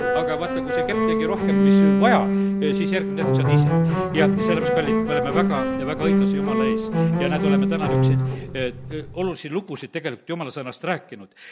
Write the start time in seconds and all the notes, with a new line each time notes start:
0.00 B3
0.44 C4
0.67 B3
0.92 A3
1.38 G3
3.23 C3
3.46 D3
3.67 E3
3.91 F#3
4.15 G3
4.36 A3
4.60 B3
4.86 A3
5.06 B3
5.31 G3
5.52 C4
6.00 G3
6.46 A3
6.92 E3
7.13 F3
7.38 G3
7.85 C3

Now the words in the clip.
aga vaata, kui see kepp tegi rohkem, mis vaja, eh, siis järgmine hetk saad ise. ja sellepärast, kallid, me oleme väga, väga õiglase Jumala ees. ja näed, oleme täna niisuguseid eh, olulisi lugusid tegelikult Jumala sõnast rääkinud